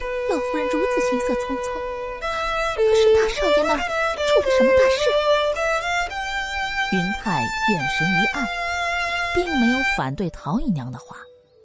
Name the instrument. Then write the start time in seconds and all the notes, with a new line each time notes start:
violin
0.00 B4
2.21 E5
2.77 A4
3.35 D5
3.63 E5
3.77 F5
3.88 E5
4.16 D5
4.43 C5
4.97 D5
5.55 E5
5.81 F5
6.10 G5
7.24 A5
7.79 G5
8.33 F5
9.46 G5